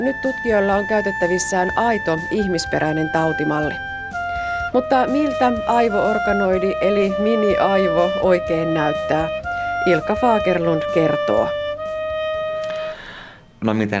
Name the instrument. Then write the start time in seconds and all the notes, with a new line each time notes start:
clarinet
0.00 A5
2.36 G5
4.12 F5
4.72 D#5
5.88 F5
6.49 D#5
7.07 D5
8.24 D#5
9.43 F5
10.00 D#5
10.59 D5
11.76 D#5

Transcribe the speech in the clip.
nyt tutkijoilla on käytettävissään aito ihmisperäinen tautimalli. Mutta miltä aivoorganoidi eli mini-aivo oikein näyttää? Ilkka Fagerlund kertoo. No mitä